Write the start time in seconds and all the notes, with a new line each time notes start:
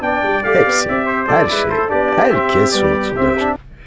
0.00 B3 D4 D5 G5
0.22 G3
0.43 A3 G4 F5
0.66 B3
0.87 C4 E5
1.05 C5
1.26 F#3 A4 D5
1.48 G#3 E4 B4
1.69 A3 A4 C5
1.87 B3 D4 G4 D5
2.29 C4 E5
2.71 G3 B3 D5
3.15 C4 E5
3.39 D4